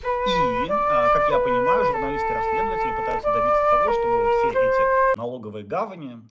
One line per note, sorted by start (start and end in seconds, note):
0.03 0.67 B4
0.68 1.30 D5
1.30 1.92 B4
1.92 3.21 A4
3.23 3.87 D5
3.87 4.51 A#4
4.53 5.14 C5